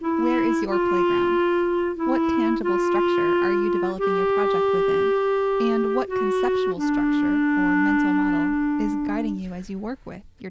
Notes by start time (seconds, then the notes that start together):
0.00 E4
0.68 F4
1.95 E4
2.61 F4
3.98 G4
6.07 F#4
6.76 D4